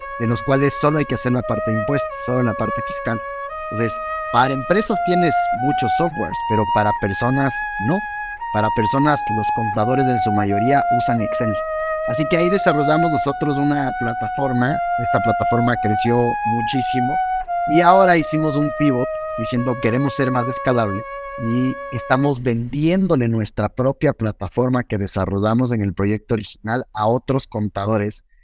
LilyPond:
\new Staff \with { instrumentName = "flute" } { \time 4/4 \tempo 4 = 86 cis''2 dis''4 cis''4~ | cis''4 dis''2 f''4 | fis''8. gis''16 ais''4 gis''2 | ais''4 gis''4 fis''4 f''4 |
dis''2 f''4 fis''4~ | fis''4 f''4. fis''8 gis''4 | fis''4 f''4 dis''2 | cis''1 | }